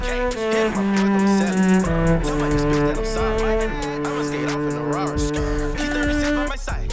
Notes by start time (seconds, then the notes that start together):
0.00 B3
0.35 A3
0.73 G3
1.46 F#3
1.84 E3
2.22 D3
2.95 A3
3.71 D3
5.76 D4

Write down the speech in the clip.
Cash. Hitting my plug on the cellular. Tell my ex bitch that I'm sorry. My bad. I'ma skate off in a Rari. Key 36 by my side.